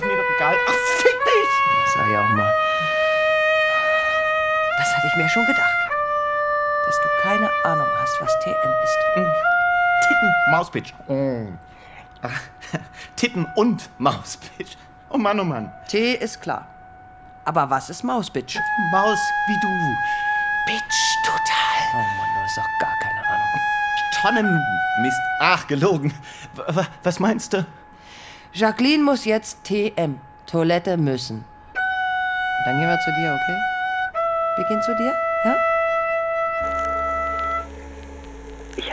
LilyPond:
\new Staff \with { instrumentName = "trumpet" } { \time 4/4 \tempo 4 = 51 b'4 cis''4 dis''2 | f''4 d''2 dis''4 | f''4 fis''2.~ | fis''2.~ fis''8. gis''16~ |
gis''4.~ gis''16 a''2 gis''16~ | gis''8. fis''4 gis''2~ gis''16~ | gis''2. fis''4~ | fis''4 e''2. | }